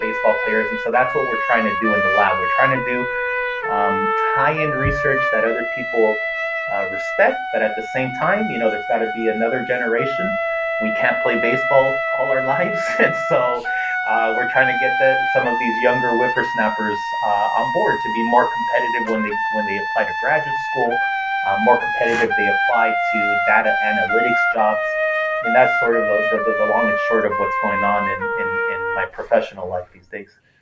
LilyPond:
\new Staff \with { instrumentName = "trumpet" } { \time 4/4 \tempo 4 = 66 b'4 cis''4 d''8 cis''8 b'4 | a'4 d''4 e''2 | fis''2. e''4~ | e''2. fis''4 |
g''4 a''4 ais''2~ | ais''4 c''16 a''4.~ a''16 g''4 | gis''8 g''8 f''4 g''8 f''8 dis''4 | f''8 dis''8 d''4 c''4 ais'4 | }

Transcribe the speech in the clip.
baseball players, and so that's what we're trying to do in the lab. We're trying to do um, high end research that other people uh, respect, but at the same time, you know, there's got to be another generation we can't play baseball all our lives, and so uh, we're trying to get the, some of these younger whippersnappers uh, on board to be more competitive when they when they apply to graduate school, uh, more competitive they apply to data analytics jobs. I mean, that's sort of the, the, the long and short of what's going on in, in, in my professional life these days.